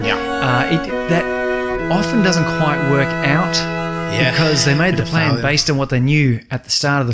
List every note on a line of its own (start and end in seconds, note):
0.00 0.89 A#3
0.00 0.88 C#4
0.00 0.86 C#5
0.00 0.89 F#5
0.86 1.76 B3
0.86 1.78 F#4
0.86 5.34 B4
0.86 1.78 D#5
1.76 5.34 E3
1.76 5.37 G#4
1.76 5.36 E5